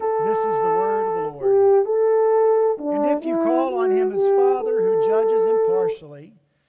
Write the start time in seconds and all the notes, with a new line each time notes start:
0.00 A4
1.41 G4
1.85 A4
2.77 D4
3.21 E4
3.67 F#4
4.12 G4
4.59 A4